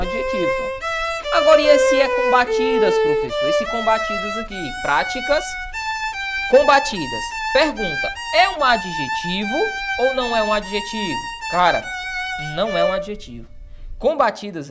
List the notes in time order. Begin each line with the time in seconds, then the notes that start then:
0.02 C5
0.81 E5
1.24 D5
1.63 C5
2.04 B4
2.46 A4
3.29 D5
3.65 E5
4.50 F#5
5.73 A5
6.13 G5
6.52 A5
6.95 A#5
7.31 A5
7.76 G5
8.15 A#5
8.59 A5
9.41 G5
10.20 A5
10.62 A#5
11.41 A5
11.64 G5
11.82 F#5
12.65 D5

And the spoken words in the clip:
adjetivos. Ó. Agora, e esse é combatidas, professor? Esse combatidas aqui, práticas combatidas. Pergunta, é um adjetivo ou não é um adjetivo? Cara, não é um adjetivo. Combatidas